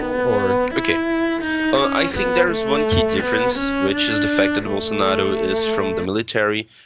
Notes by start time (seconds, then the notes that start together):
0.00 B3
0.70 E4
1.41 D#4
1.77 C#4
2.15 B3
2.47 A3
3.21 B3
3.55 C#4
3.91 D4
4.63 A3